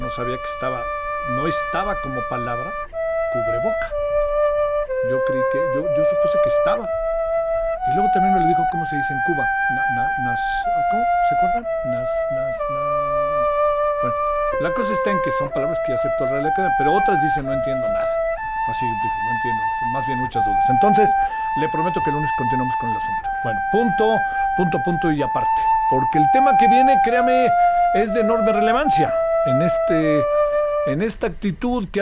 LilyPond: \new Staff \with { instrumentName = "flute" } { \time 4/4 \tempo 4 = 62 d''2. e''4 | d''4 c''4 d''4 e''4 | fis''4 g''2 f''4 | e''4 d''2 c''4 |
e''4 g''4 e''4 a''4~ | a''4 g''4 a''2 | g''2 a''4 g''4 | f''4 e''8 f''16 g''16 e''4 d''4 | }